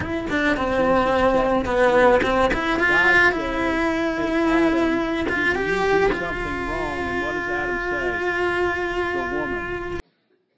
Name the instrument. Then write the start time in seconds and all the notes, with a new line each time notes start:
cello
0.00 E4
0.30 D4
0.57 C4
1.65 B3
2.22 C4
2.53 E4
2.79 F4
3.32 E4
5.29 F4
5.55 G4
6.12 F4